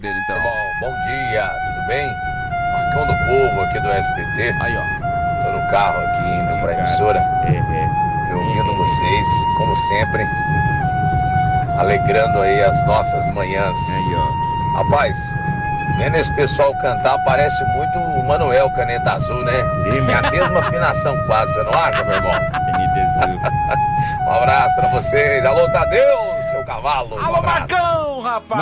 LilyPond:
\new Staff \with { instrumentName = "flute" } { \time 4/4 \tempo 4 = 72 gis''4 fis''2 f''4~ | f''8 fis''8 gis''4 f''2 | fis''4 gis''4 ais''2 | gis''4 fis''4 f''2 |
ais''2 gis''2 | fis''2. dis''4~ | dis''2 e''4 fis''4 | gis''4 fis''4 e''2 | }